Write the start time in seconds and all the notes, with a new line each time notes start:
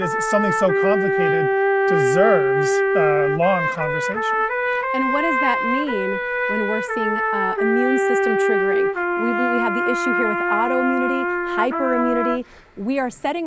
0.00 A4
0.68 G4
3.42 C5
3.78 B4
4.15 A4
4.49 B4
4.82 C5
5.87 B4
6.88 A4
7.57 G4
8.95 F4
11.71 E4